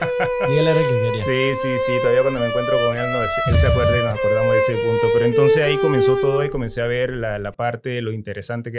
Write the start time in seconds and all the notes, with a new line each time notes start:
0.00 B4
1.20 C5
2.36 D5
2.96 E5
3.52 D5
4.15 C5
4.72 A#4
5.32 A4
5.64 G4